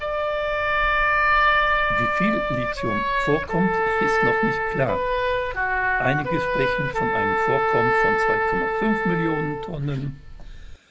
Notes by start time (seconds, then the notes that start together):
0.00 D5
2.76 C#5
3.48 A4
4.87 B4
5.54 F#4
6.24 B4
6.94 A4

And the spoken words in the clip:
Wie viel Lithium vorkommt, ist noch nicht klar. Einige sprechen von einem Vorkommen von 2,5 Millionen Tonnen,